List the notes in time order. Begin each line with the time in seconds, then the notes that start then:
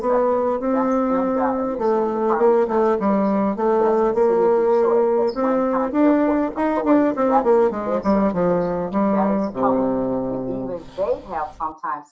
0.00 B3
0.60 C4
1.78 A3
2.37 A#3
2.68 A3
2.99 G3
3.56 A3
4.14 A#3
5.34 C4
5.91 D4
6.56 D#4
6.84 D4
7.15 C4
7.43 A#3
7.70 G#3
8.04 G3
8.32 F3
8.91 G3
9.53 C3